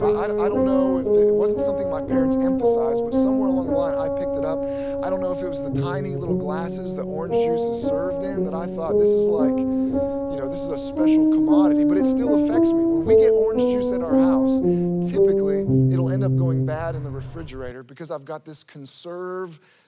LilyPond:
\new Staff \with { instrumentName = "tuba" } { \time 4/4 \tempo 4 = 115 gis4 c'4 gis4 cis'4 | c'4 ais4 c'4 cis'4~ | cis'2. cis4 | fis2 ais4 cis'4 |
fis4 gis4 c'4 cis'4~ | cis'4 dis'4 d'4 c'8 d'8 | e'4 a4 b4 c'4 | f4 g4 c2 | }